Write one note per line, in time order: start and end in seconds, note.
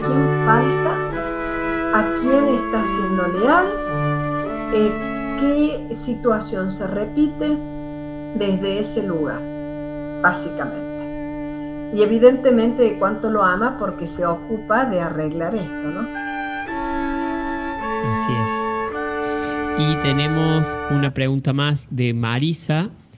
0.00 1.12 D3
0.00 1.10 F#4
0.00 1.12 A4
0.00 1.11 D5
1.10 2.22 G#3
1.10 3.32 E4
1.10 2.23 B4
1.10 2.25 E5
2.22 2.78 A3
2.22 17.78 A4
2.22 3.35 C#5
2.81 3.35 G3
3.35 3.88 F#3
3.35 4.99 D4
3.35 4.45 D5
3.88 4.44 D3
4.45 5.58 A3
4.45 5.56 E5
4.99 5.54 C#4
5.56 15.55 D3
5.56 16.66 D4
5.56 16.12 F#5
15.55 16.66 D4
16.13 16.67 G5
16.66 17.79 C#4
16.66 17.77 E4
16.66 18.89 A5
17.77 18.89 A3
17.77 21.09 A4
17.77 18.91 C#5
18.89 21.09 D4
18.89 21.09 D5
18.89 21.09 F#5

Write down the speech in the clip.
¿Quién falta? ¿A quién está siendo leal? Eh, ¿Qué situación se repite desde ese lugar? Básicamente. Y evidentemente cuánto lo ama porque se ocupa de arreglar esto, ¿no? Así es. Y tenemos una pregunta más de Marisa